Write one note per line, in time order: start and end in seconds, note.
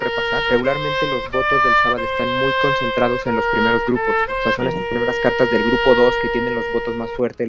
0.00 0.63 A#4
0.63 1.29 C5
1.32 1.96 D5
1.96 3.25 C5
3.25 3.90 A#4
3.95 4.27 A4
4.27 4.58 C5
4.58 7.19 A#4